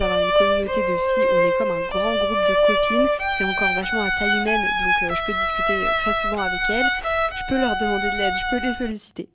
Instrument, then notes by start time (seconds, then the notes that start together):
violin
0.00 D5
0.66 C5
1.91 D5
3.18 G5
3.83 F#5
4.46 G#5
5.09 E5
6.37 F#5
7.03 E5
7.31 F#5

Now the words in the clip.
d'avoir une communauté de filles, on est comme un grand groupe de copines, c'est encore vachement à taille humaine, donc euh, je peux discuter très souvent avec elles, je peux leur demander de l'aide, je peux les solliciter.